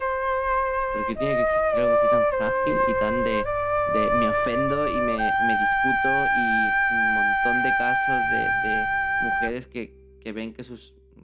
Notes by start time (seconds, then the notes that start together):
0.00 C5
1.15 D#5
1.73 D5
2.31 C5
3.44 D5
5.17 G5